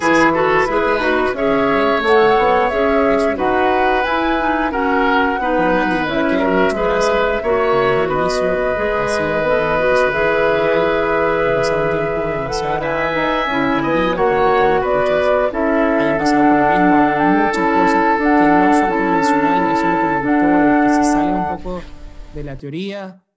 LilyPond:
<<
  \new Staff \with { instrumentName = "flute" } { \time 4/4 \tempo 4 = 89 b'2 e''4 fis''4 | e''4 fis''4 gis''4 fis''4~ | fis''4 e''2. | dis''2. e''4~ |
e''2~ e''8 fis''8 gis''4~ | gis''4 fis''4 d''4 e''4 | fis''4. g''8 a''4 fis''4 | a''2 fis''2 | }
  \new Staff \with { instrumentName = "oboe" } { \time 4/4 gis'8 a'8 b'4 cis''2~ | cis''4 b'2 ais'4 | b'4. ais'8 b'4 cis''4 | b'1~ |
b'2. e''4~ | e''8 dis''8 cis''4 b'4 a'4~ | a'1~ | a'1 | }
  \new Staff \with { instrumentName = "clarinet" } { \time 4/4 e'8 fis'8 gis'8 fis'8 gis'4 a'4 | gis'4 fis'4 e'8 dis'8 cis'4 | dis'4 e'8 fis'8 gis'4 fis'4~ | fis'4 gis'4 a'8 fis'8 gis'4~ |
gis'2~ gis'8 a'8 b'4 | e'4 fis'2 e'4 | d'2 e'4 d'4 | e'8 d'8 e'4 d'2 | }
  \new Staff \with { instrumentName = "bassoon" } { \time 4/4 e4 e'8 dis'8 cis'4 a8 b8 | cis'4 dis'4 e'4 fis'4 | b4 cis'4 gis4 ais4 | b4 gis4 b4 e4~ |
e2. e'8 dis'8 | cis'8 b8 ais4 b4 cis'4 | d'2 cis'4 d'4 | cis'2 d'2 | }
>>